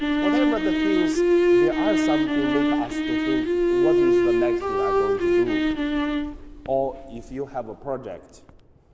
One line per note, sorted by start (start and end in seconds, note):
0.00 0.56 D4
0.56 1.14 D#4
1.15 1.70 F4
1.70 2.27 D#4
2.27 2.85 D4
2.91 3.45 D#4
3.45 4.60 F4
4.60 5.18 G4
5.19 5.46 F4
5.46 5.75 D#4
5.75 6.33 D4